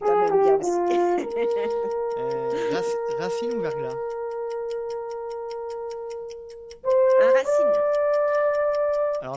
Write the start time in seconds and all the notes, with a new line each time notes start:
0.01 G#4
0.29 G4
0.62 F4
1.22 A#4
6.83 C5
7.44 D5